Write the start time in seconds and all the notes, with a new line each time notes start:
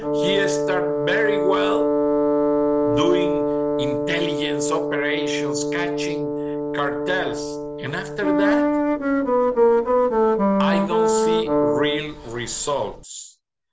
0.00 D3
8.21 D4
8.99 C#4
9.24 B3
9.55 A#3
9.84 B3
10.09 A3
10.37 G3
10.88 A3
11.44 D3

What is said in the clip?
He started very well doing intelligence operations, catching cartels. And after that, I don't see real results